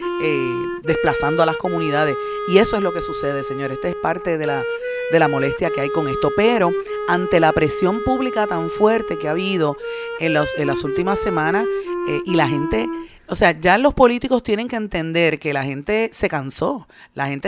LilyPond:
\new Staff \with { instrumentName = "clarinet" } { \time 4/4 \tempo 4 = 147 f'2 ais'2 | gis'1~ | gis'2~ gis'8. ais'4 b'16~ | b'8. ais'4 gis'2~ gis'16~ |
gis'16 g'8 gis'2.~ gis'16~ | gis'1 | ais'4 c''4 f'8 g'8 a'4 | g'4 f'4 e'2 | }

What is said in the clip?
eh, desplazando a las comunidades. Y eso es lo que sucede, señores. Esta es parte de la, de la molestia que hay con esto. Pero ante la presión pública tan fuerte que ha habido en, los, en las últimas semanas eh, y la gente o sea, ya los políticos tienen que entender que la gente se cansó, la gente